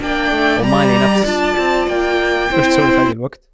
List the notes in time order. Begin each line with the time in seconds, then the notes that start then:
0.00 A#3 D4 D5 G5
0.31 A3
0.60 G3 G4 A#5
1.24 D4 F4 A5
1.58 C4
1.87 A#3 G5
2.51 C4 E4 C5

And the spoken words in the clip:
في وما لي نفس وش تسوي في هذا الوقت؟